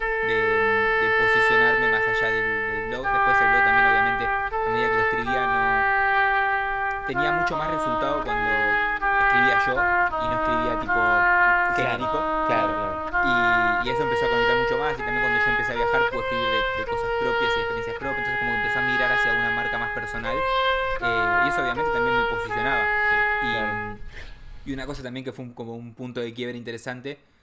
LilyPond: \new Staff \with { instrumentName = "oboe" } { \time 4/4 \tempo 4 = 80 a'1 | g'2 a'4 g'4~ | g'4. f'8 dis'4 gis'4 | g'4 f'8 dis'4 f'4. |
dis'4. f'4 ais'4. | gis'4 ais'8 c''4 ais'4. | gis'2. c''4 | f'4 ais'4 gis'2 | }